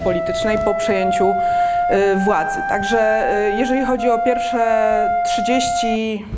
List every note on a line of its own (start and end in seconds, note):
0.00 0.98 E5
0.98 1.98 F5
1.99 3.97 G5
3.97 5.96 F5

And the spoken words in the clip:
politycznej po przejęciu e, władzy. Także e, jeżeli chodzi o pierwsze 30